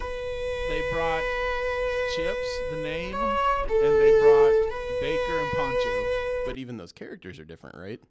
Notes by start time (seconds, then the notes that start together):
0.00 B4
3.12 C#5
3.68 A4
4.70 B4